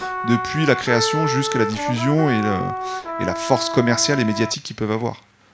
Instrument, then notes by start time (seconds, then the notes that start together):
trombone
0.00 F#4
0.86 A4
1.75 D4
1.96 E4
2.17 F#4
3.04 E4